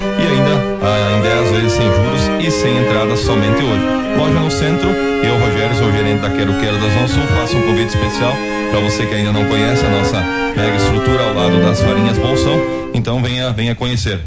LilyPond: <<
  \new Staff \with { instrumentName = "violin" } { \time 4/4 \tempo 4 = 148 d''2 dis''4 f''8 dis''16 f''16 | d''4 dis''4 c''2 | cis''4 dis''2 f''4~ | f''1 |
fis''8 gis''4 fis''4 gis''4.~ | gis''2. f''4~ | f''4 g''4 f''4 e''4 | d''2 c''2 | }
  \new Staff \with { instrumentName = "violin" } { \time 4/4 b'2 c''2 | ais'2 gis'2 | g'8 f'8 dis'4 gis'2~ | gis'1~ |
gis'4. cis''2 c''8 | ais'8 c''2~ c''8 gis'4~ | gis'4 ais'4 gis'8 g'4. | a'4 g'2. | }
  \new Staff \with { instrumentName = "viola" } { \time 4/4 g'2. f'4~ | f'4 dis'2. | cis'4 c'2 cis'4~ | cis'1~ |
cis'8 dis'4 cis'8 dis'8 f'4 dis'8 | cis'8 dis'2~ dis'8 cis'4~ | cis'2 d'4 c'4~ | c'4 b4 e'2 | }
  \new Staff \with { instrumentName = "cello" } { \time 4/4 g2 c'8 ais8 a4 | ais8 gis8 g4 gis2 | ais4 c'4 gis4 cis'4~ | cis'4 cis2~ cis8 cis'8~ |
cis'8 c'4 ais4 gis4.~ | gis2. cis'4 | b4 ais4 b4 c'4 | f4 g4 c2 | }
>>